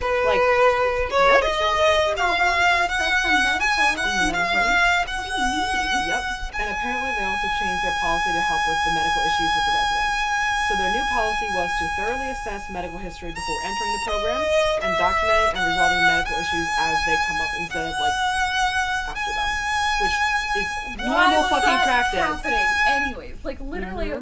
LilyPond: \new Staff \with { instrumentName = "violin" } { \time 4/4 \tempo 4 = 83 b'4. cis''8 dis''4 f''4 | fis''4 gis''8 fis''8 f''4 fis''4~ | fis''4 gis''2.~ | gis''1~ |
gis''2~ gis''8 ais''4 dis''8~ | dis''8 e''4 fis''4 gis''4.~ | gis''8 fis''2 gis''4.~ | gis''4 fis''2 gis''4 | }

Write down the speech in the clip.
Like You can't care What? for children if you're not willing to assess them medical Mhm. medically. What do you mean? Yep. And apparently, they also changed their policy to help with the medical issues with the residents. So, their new policy was to thoroughly assess medical history before entering the program and documenting and resolving medical issues as they come up instead of like after them, which is Why normal was fucking that practice. happening? Anyways, like literally, Mhm.